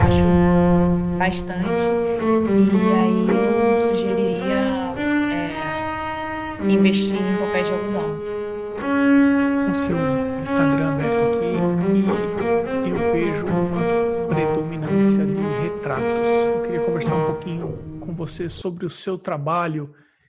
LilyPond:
\new Staff \with { instrumentName = "double bass" } { \time 4/4 \tempo 4 = 109 f2. ais4 | a8 g8 a4 ais2 | c'4 d'4 dis'2 | g4 gis2. |
cis'2 c'4 cis'4 | ais4 f8 g8 gis8 ais8 c'8 ais8 | gis8 f8 ais4 dis4 g4 | gis4 ais2 dis4 | }